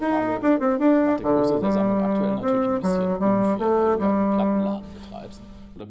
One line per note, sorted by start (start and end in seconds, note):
0.00 0.40 D#4
0.41 0.59 D4
0.59 0.78 C4
0.78 1.18 D4
1.23 1.61 D3
1.61 2.40 G3
2.40 2.80 C4
2.82 3.19 F#3
3.19 3.58 G3
3.58 3.98 A3
3.99 4.79 G3